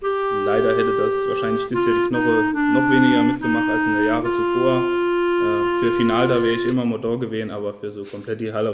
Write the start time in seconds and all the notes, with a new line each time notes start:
0.02 G4
1.72 F4
2.10 D#4
2.53 D4
3.39 D#4
4.21 F4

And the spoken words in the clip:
Leider hätte das wahrscheinlich dieses Jahr die Knoche noch weniger mitgemacht als in der Jahre zuvor. Äh, für Final, da wäre ich immer Motor gewesen, aber für so komplett die Halle